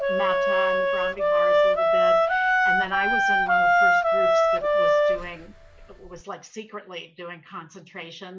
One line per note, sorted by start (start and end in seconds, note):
0.00 1.14 C#5
1.18 1.75 D5
1.75 2.28 E5
2.28 2.85 F#5
2.90 3.47 G5
3.47 4.02 F5
4.02 4.59 E5
4.60 5.17 D5